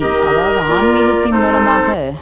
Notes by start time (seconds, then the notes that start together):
0.00 D#3 G4 A#4 D#5
0.67 A#3 F4 D5
1.28 C4 D#4 A4 C5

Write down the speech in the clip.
அதாவது ஆன்மீகத்தின் மூலமாக